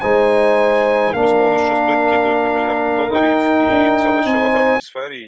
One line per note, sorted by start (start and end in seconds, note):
0.00 1.14 G#3
0.00 1.14 D#4
0.00 1.13 C5
0.00 1.13 G#5
1.13 3.11 A#3
1.13 3.10 D4
1.13 4.24 A#4
1.13 3.11 F5
3.10 4.79 D#4
3.10 3.67 D#4
3.10 4.26 G5
3.70 4.25 D4
4.25 4.80 C4
4.25 4.80 C5
4.25 4.80 G#5